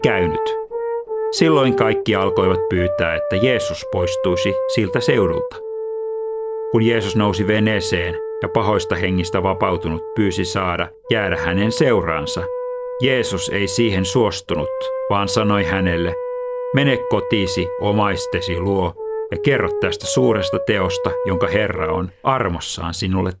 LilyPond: \new Staff \with { instrumentName = "horn" } { \time 4/4 \tempo 4 = 87 a'4 ais'8 a'8 g'4 a'4 | d''4. c''4. b'4 | a'1~ | a'1 |
b'1~ | b'4 c''4 b'2~ | b'2.~ b'8 a'8 | gis'4 cis''4 b'4. ais'8 | }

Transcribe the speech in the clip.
käynyt. Silloin kaikki alkoivat pyytää, että Jeesus poistuisi siltä seudulta. Kun Jeesus nousi veneeseen ja pahoista hengistä vapautunut pyysi saada jäädä hänen seuraansa, Jeesus ei siihen suostunut, vaan sanoi hänelle, mene kotiisi omaistesi luo ja kerro tästä suuresta teosta, jonka Herra on armossaan sinulle